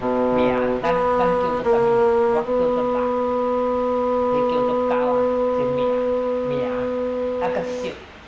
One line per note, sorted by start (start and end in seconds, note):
0.00 0.81 B2
0.81 1.62 B3
1.64 2.43 A#3
2.43 7.91 B3